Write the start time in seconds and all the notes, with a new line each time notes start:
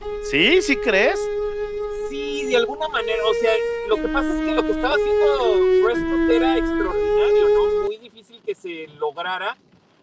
0.00 G#4
2.94 A#4
3.92 D#4
4.90 G#4
5.41 F#4
5.92 E4
6.89 G#4